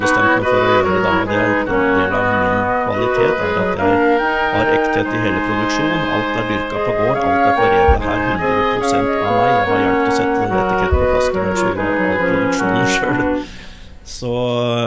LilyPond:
<<
  \new Staff \with { instrumentName = "flute" } { \time 4/4 \tempo 4 = 143 b'8 cis''8 dis''4 cis''4 b'4 | cis''4 dis''2.~ | dis''4 f''4 g''2 | gis''1 |
dis''4 f''4 g''4 gis''4~ | gis''4 f''8 dis''8 f''4 fis''4~ | fis''2 dis''4 cis''4 | b'2 ais'4 b'4 | }
  \new Staff \with { instrumentName = "oboe" } { \time 4/4 fis'4 b'4 ais'4 gis'4 | fis'2. b'4~ | b'4 ais'2. | c''1~ |
c''4 cis''2 c''4 | dis''4 cis''2.~ | cis''4 ais'4 b'4 ais'4 | gis'2 fis'2 | }
  \new Staff \with { instrumentName = "clarinet" } { \time 4/4 dis'8 e'8 fis'4. e'8 dis'4 | cis'4 b2 fis'4 | gis'4 d'4 dis'2~ | dis'1 |
gis'2 ais'4 dis'4 | gis'2. cis'4~ | cis'4 fis'2~ fis'8 f'8 | dis'4 cis'2 d'4 | }
  \new Staff \with { instrumentName = "bassoon" } { \time 4/4 b2 fis4 gis4 | ais4 b2~ b8 ais8 | gis8 fis8 ais4 dis'4 dis4 | gis1~ |
gis4 cis'4 ais4 gis4 | c'4 cis'4 b4 ais4~ | ais4 fis4 b4 fis4 | gis8 fis8 f4 fis4 b,4 | }
>>